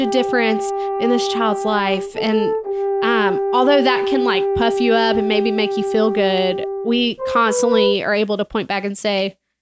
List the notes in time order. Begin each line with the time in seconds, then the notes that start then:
0.00 G4
2.14 A4
2.65 G4
7.18 C5
7.44 B4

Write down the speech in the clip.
a difference in this child's life. And um, although that can like puff you up and maybe make you feel good, we constantly are able to point back and say,